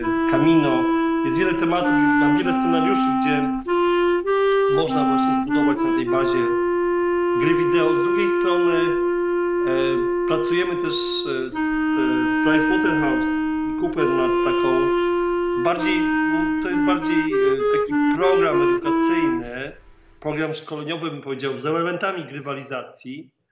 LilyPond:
\new Staff \with { instrumentName = "clarinet" } { \time 4/4 \tempo 4 = 99 e'2. d'4 | c'2 f'4 g'4 | c'4 d'8 e'8 f'2~ | f'1~ |
f'2. dis'4~ | dis'2. f'4~ | f'2 dis'4. d'8 | dis'8 g'8 gis'8 d'8 g'8 f'8 e'4 | }